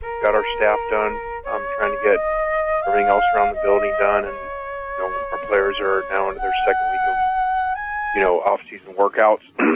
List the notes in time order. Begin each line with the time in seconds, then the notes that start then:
0.02 A#4
1.43 C#5
2.12 D#5
2.82 F5
3.53 D#5
4.24 C#5
6.35 F#5
7.74 G#5